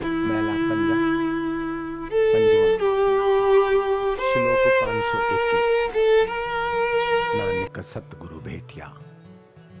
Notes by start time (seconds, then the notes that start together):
0.02 E4
2.10 A4
2.79 G4
4.18 C5
4.85 A#4
5.93 A4
6.27 A#4